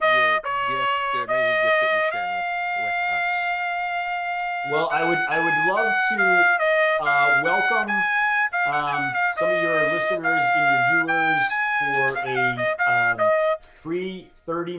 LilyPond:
\new Staff \with { instrumentName = "trumpet" } { \time 4/4 \tempo 4 = 141 dis''4 cis''2 dis''4~ | dis''4 f''2.~ | f''2.~ f''8 fis''8~ | fis''8 gis''4 fis''4 f''4 dis''8~ |
dis''8 f''4 fis''4 gis''4. | f''8 fis''16 gis''16 fis''8 f''8 dis''2 | f''2 g''4 gis''4~ | gis''8 f''16 gis''16 f''8 dis''8 f''4 dis''4 | }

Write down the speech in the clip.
your gift, the amazing gift that you're sharing with with us? Well, I would I would love to uh, welcome um, some of your listeners and your viewers for a um, free 30